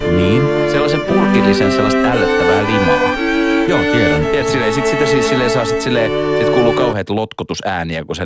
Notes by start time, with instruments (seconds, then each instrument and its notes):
0.00 cello D3, viola A3, violin F4 D5
1.06 cello G3, viola B3, violin G4
1.57 cello C4, viola C4, violin E5
2.11 viola D4, violin A4 F#5
2.61 cello B3, violin B4 G5
3.14 cello C#4, viola E4, violin A4
3.67 cello D4, viola D4, violin F#5
4.20 cello A3, viola C#4, violin E5
5.90 cello D3, viola F#4, violin D5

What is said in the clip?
Niin. Sellaisen purkillisen sellaista ällöttävää limaa. Joo, tiedän. Tiedät, silleen, sit sitä siis, silleen saa, sit, silleen, sit kuuluu kauheat lotkotusääniä, kun sä